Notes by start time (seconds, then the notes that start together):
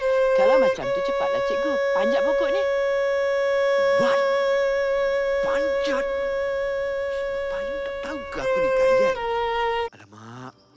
0.00 C5
0.81 C#5
8.40 C5
9.14 A#4